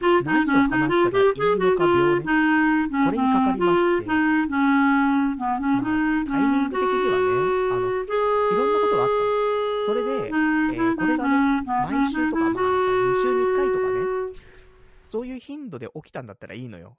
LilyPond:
\new Staff \with { instrumentName = "clarinet" } { \time 4/4 \tempo 4 = 134 f'8 dis'8 cis'8 dis'8 f'8 g'8 gis'8 fis'8 | f'4 dis'4. cis'8 c'4 | f'4 dis'4 cis'2 | b8 cis'8 dis'4 cis'4 fis'4~ |
fis'2 gis'2~ | gis'2. dis'4 | e'8 dis'8 cis'4 b8 cis'8 dis'8 e'8 | fis'1 | }